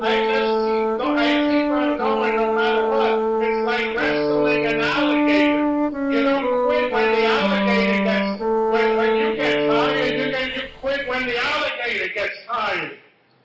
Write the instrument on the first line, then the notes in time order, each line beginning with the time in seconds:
bassoon
0.00 A3
1.02 D4
1.98 A3
3.96 D3
4.93 D4
5.92 C#4
6.40 B3
6.90 A3
7.39 G3
8.38 A3
9.35 D3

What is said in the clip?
I just keep go I keep on going no matter what. It's like wrestling an alligator. You don't quit when the alligator gets when, when you get tired, you get you quit when the alligator gets tired.